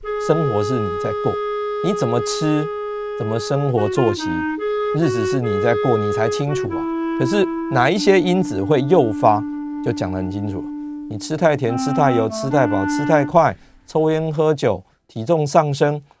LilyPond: \new Staff \with { instrumentName = "clarinet" } { \time 4/4 \tempo 4 = 144 gis'1~ | gis'1~ | gis'4 fis'8 f'8 dis'4 gis'4 | fis'4 gis'2~ gis'8 fis'8 |
e'2. d'4~ | d'1~ | d'1 | c'4. a8 d'2 | }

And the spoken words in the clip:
生活是你在过，你怎么吃，怎么生活作息，日子是你在过，你才清楚啊。可是哪一些因子会诱发，就讲得很清楚了。你吃太甜、吃太油、吃太饱、吃太快、抽烟喝酒、体重上升，